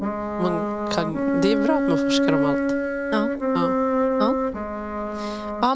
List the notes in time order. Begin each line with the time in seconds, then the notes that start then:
0.00 G#3
1.12 C#4
3.39 C4
4.53 G#3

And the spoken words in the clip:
Man kan, det är bra att man forskar om allt. Ja. Ja. Ja,